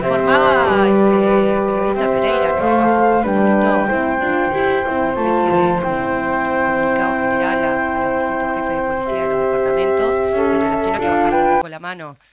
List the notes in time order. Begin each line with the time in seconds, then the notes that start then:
0.00 C4 G4 C5 E5
0.65 G3 B4 D5
1.94 C4 C5 E5
2.26 B3
2.59 A3 A4 F5
3.22 G3 D4 B4 G5
3.87 C4 E4 C5
4.20 D4 F4
4.51 E4 G4
4.86 C4 E4
5.14 A3 F4 A5
5.49 F3
5.81 C4 E4 G5
9.05 G4 E5
10.31 C#4 A4
10.66 A4
10.98 D4 F4 F5
11.30 B4 G5